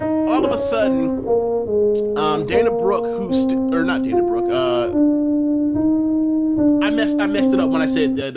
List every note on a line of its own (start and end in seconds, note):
0.00 0.40 D#4
0.41 0.80 C#4
0.80 1.21 C4
1.26 1.66 A#3
1.66 2.48 G#3
2.51 3.29 A#3
3.29 4.11 C4
4.11 4.92 F4
4.92 5.74 D4
5.74 6.56 D#4
6.57 7.36 D4
7.36 8.19 C4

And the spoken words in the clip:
All of a sudden, um, Dana Brooke, who st- or not Dana Brooke, uh, I messed I messed it up when I said that.